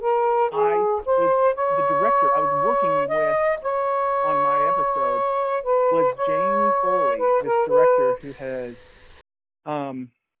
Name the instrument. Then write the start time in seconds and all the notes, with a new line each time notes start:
saxophone
0.00 A#4
0.50 G#4
1.05 C5
1.54 C#5
3.07 D#5
3.62 C#5
5.63 B4
6.15 C#5
7.17 B4
7.43 A#4
7.68 B4